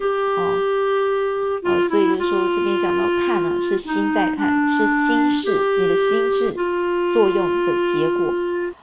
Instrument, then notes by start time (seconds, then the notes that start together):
clarinet
0.00 G4
1.62 F4
1.89 E4
2.17 F4
3.84 D#4
4.36 D4
5.42 G4
6.55 F4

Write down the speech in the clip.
哦，呃，所以就说这边讲到看呢，是心在看，是心事，你的心智作用的结果。